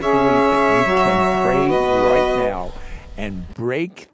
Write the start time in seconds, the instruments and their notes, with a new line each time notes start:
0.00 bassoon C#4, saxophone G#4, viola C#5, violin E5
0.84 bassoon F#3, saxophone F#4
1.66 bassoon B3, viola B4, violin D#5